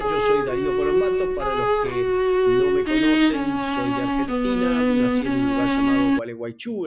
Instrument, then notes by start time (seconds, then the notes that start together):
viola
0.00 G#4
0.47 F#4
1.40 G#4
1.90 F#4
2.86 D#4
3.32 C#4
4.28 B3
5.24 C#4